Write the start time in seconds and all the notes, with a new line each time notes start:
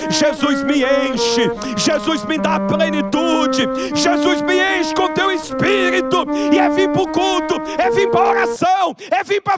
0.00 D#4
0.37 C#4
0.81 C4
1.15 A#3
1.55 G#3
2.35 G3
3.12 C4
3.89 D4
4.68 D#4
5.48 C4
6.25 D4
7.03 D#4
7.82 A#3